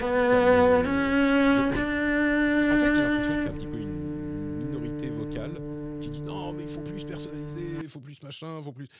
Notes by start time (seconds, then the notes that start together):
0.00 B3
0.85 C#4
1.75 D4
3.47 D3